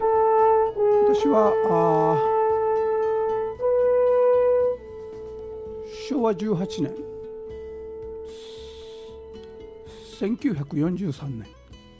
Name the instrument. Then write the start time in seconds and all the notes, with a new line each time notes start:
horn
0.00 A4
0.76 G#4
1.18 A4
3.59 B4
4.78 A4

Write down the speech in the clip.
私はあ 昭和18年 1943年